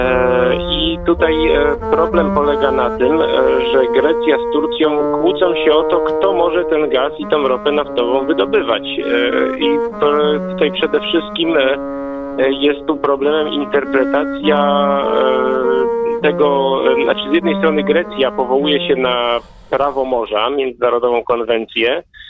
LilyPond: \new Staff \with { instrumentName = "bassoon" } { \time 4/4 \tempo 4 = 100 f2 ais4 a8 g8 | a4 ais2. | d4 dis2. | gis4 cis2 cis'8 c'8 |
ais8 gis8 fis4 gis4 cis4~ | cis2 gis4 cis'4 | g4 a4 ais4 f4 | ais8 gis8 g4 gis4 f4 | }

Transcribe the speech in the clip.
I tutaj problem polega na tym, że Grecja z Turcją kłócą się o to, kto może ten gaz i tą ropę naftową wydobywać. I tutaj przede wszystkim jest tu problemem interpretacja tego, znaczy z jednej strony Grecja powołuje się na prawo morza, międzynarodową konwencję,